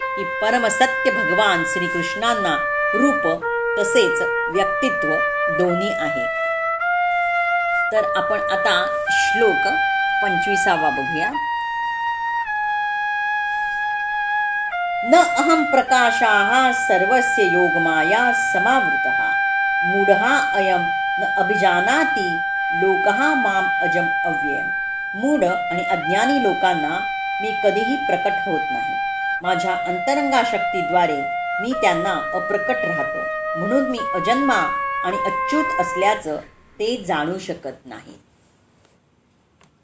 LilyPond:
\new Staff \with { instrumentName = "trumpet" } { \time 4/4 \tempo 4 = 53 c''2 d''4 ais'4 | d''4 e''4 f''4 d''4 | g''4. gis''8 ais''4 gis''4~ | gis''4 f''4 g''2~ |
g''1~ | g''2~ g''8 f''8 g''4~ | g''2 f''2 | dis''2 cis''4 c''4 | }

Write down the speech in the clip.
की परमसत्य भगवान श्रीकृष्णांना रूप तसेच व्यक्तित्व दोन्ही आहे. तर आपण आता श्लोक पंचवीसावा बघूया. न अहम प्रकाशाः सर्वस्य योगमाया समावृतः। मूढः अयम न अभिजानाती लोकः माम अजम अव्ययम। मूढ आणि अज्ञानी लोकांना मी कधीही प्रकट होत नाही। माझ्या अंतरंगा शक्तीद्वारे मी त्यांना अप्रकट राहतो। म्हणून मी अजन्मा आणि अच्युत असल्याचं ते जाणू शकत नाही।